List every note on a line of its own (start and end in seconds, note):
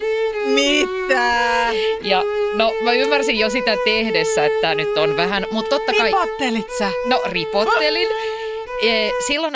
0.00 0.33 A4
0.33 0.65 G#4
0.65 1.32 F#4
1.33 1.66 B4
1.66 2.00 A4
2.02 2.67 G#4
2.67 3.34 A4
3.35 4.01 B4
4.01 4.67 A4
4.67 5.33 G#4
5.35 6.68 A4
6.68 7.33 B4
7.33 8.66 A4
8.66 9.33 B4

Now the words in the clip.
Mitä? Ja No mä ymmärsin jo sitä tehdessä, että nyt on vähän, mutta totta kai... Ripottelit sä? No ripottelin. E, silloin